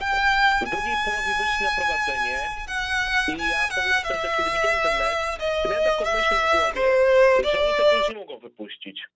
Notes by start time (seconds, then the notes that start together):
0.00 G5
0.65 G#5
2.67 F#5
3.39 G#5
3.70 F#5
4.04 E5
5.39 D#5
6.04 E5
6.75 C5
7.43 D5